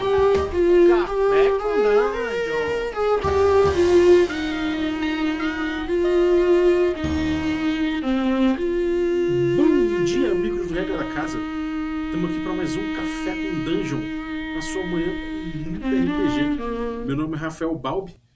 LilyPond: \new Staff \with { instrumentName = "viola" } { \time 4/4 \tempo 4 = 112 g'4 f'4 g'4 gis'4 | ais'4. gis'8 g'4 f'4 | dis'2. f'4~ | f'4 dis'2 c'4 |
f'1 | dis'1~ | dis'1~ | dis'4. c'8 d'4 ais4 | }